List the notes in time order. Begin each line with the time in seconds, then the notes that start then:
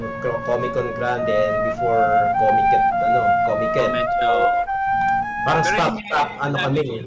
0.00 C#5
1.15 D#5
1.75 F5
2.33 G5
2.91 F5
3.48 D#5
4.06 F5
4.66 G5
5.21 G#5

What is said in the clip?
Comic Con Grande and before Comic ano Comic So, medyo parang Pero stop stop ano kami eh.